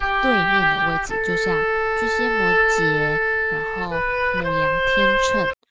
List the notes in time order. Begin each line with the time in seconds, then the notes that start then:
0.00 G4
1.09 A4
3.90 B4
4.43 C5